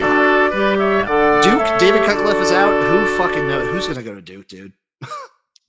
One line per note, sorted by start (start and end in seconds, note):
0.00 0.52 D4
0.00 0.52 F#4
0.00 0.50 A4
0.00 0.78 D5
0.50 1.05 G3
0.50 1.05 G4
0.50 0.76 B4
0.78 1.05 C#5
0.78 1.04 E5
1.05 1.59 D3
1.05 1.85 A4
1.05 1.58 D5
1.05 1.57 F#5
1.57 2.07 A3
1.57 2.10 C#5
1.57 2.10 E5
1.85 2.12 G4
2.07 3.91 D3
2.07 3.94 F#4
2.07 3.94 A4
2.07 3.94 D5